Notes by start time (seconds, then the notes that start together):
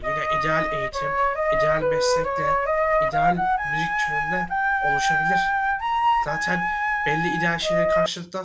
0.02 D#5
0.92 C#5
1.35 D#5
1.80 B4
2.24 C#5
2.66 D#5
3.12 F5
3.36 F#5
3.57 G#5
4.49 G5
5.80 A#5
6.26 G#5
7.61 D#5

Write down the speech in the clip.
Yine ideal eğitim, ideal meslekle, ideal müzik türünde oluşabilir. Zaten belli ideal şeyleri karşıladıktan